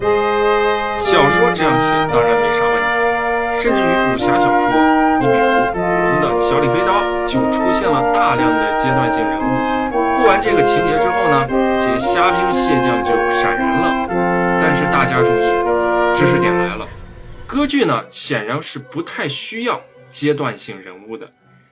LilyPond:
<<
  \new Staff \with { instrumentName = "flute" } { \time 4/4 \tempo 4 = 115 dis''2 f''4 g''4 | f''2. dis''4 | f''4 g''4 f''4 dis''4 | d''2 dis''4 f''4 |
g''2 gis''4 g''4 | f''2 dis''4 f''8 g''8 | gis''4 g''2 f''4~ | f''2 d''4 c''4 | }
  \new Staff \with { instrumentName = "oboe" } { \time 4/4 c''2 d''4 dis''4 | d''2. c''4 | ais'2 c''4 a'4 | ais'2~ ais'8 a'8 ais'4~ |
ais'2 c''4 cis''4 | c''4 cis''4 c''4 ais'4 | c''4 cis''4 c''4 a'4~ | a'4 c''4 ais'4. a'8 | }
  \new Staff \with { instrumentName = "saxophone" } { \time 4/4 gis'2. ais'4~ | ais'2. g'4 | f'4 dis'4 c'4 f'4~ | f'2 dis'4 d'4 |
dis'2. e'4 | f'4 ais'4 g'4 f'4~ | f'2 e'4 c'4~ | c'4 f'2. | }
  \new Staff \with { instrumentName = "tuba" } { \time 4/4 gis2 g8 f8 dis4 | ais2. c'4 | d'4 dis'4 a4 f4 | ais2 c'4 ais4 |
dis'4 cis'4 c'4 ais4 | gis4 ais4 c'4 cis'4 | c'4 ais4 c'4 f4~ | f4 a4 ais4 f4 | }
>>